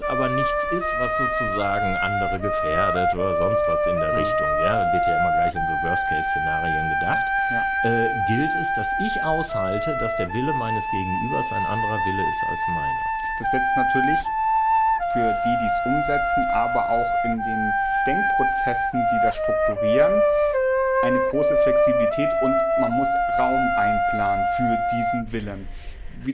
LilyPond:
\new Staff \with { instrumentName = "flute" } { \time 4/4 \tempo 4 = 76 d''4 dis''4 f''4 dis''8. f''16 | d''4 dis''4 f''4 g''4~ | g''1 | e''4 a''2.~ |
a''4 g''4 a''4 f''4~ | f''2 g''2 | f''8 dis''8 d''4 c''4 d''4 | e''4 f''2. | }